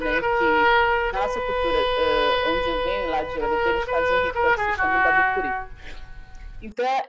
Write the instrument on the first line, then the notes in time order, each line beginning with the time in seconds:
oboe
0.00 B4
0.21 A#4
1.15 B4
3.40 A#4
3.87 B4
4.34 A#4
4.57 G#4
4.77 F#4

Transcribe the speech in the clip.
né? Que na nossa cultura, uh, onde eu venho lá de Oretê, eles fazem um ritual que se chama da bucuri. Então,